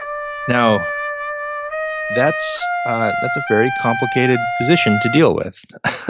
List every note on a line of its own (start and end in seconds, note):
0.00 1.70 D5
1.70 2.57 D#5
2.59 3.46 F5
3.46 4.33 G5
4.33 5.19 F5